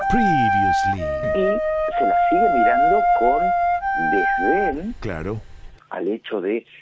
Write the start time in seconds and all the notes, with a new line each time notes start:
0.00 G5
0.97 D#5
1.90 F5
3.80 G5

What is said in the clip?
Previously, Y se la sigue mirando con desdén claro. al hecho de